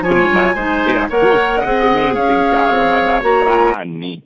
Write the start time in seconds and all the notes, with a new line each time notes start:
0.00 F3 F4 C#5 G#5
0.32 F#3
0.54 G#3 D#4 C5
1.09 A#3 A#4 C#5 F#5
1.60 C4 G#4 D#5
2.14 C#4 C#5 F5
2.69 C4
3.21 A#3 F#4 A#5
3.47 F4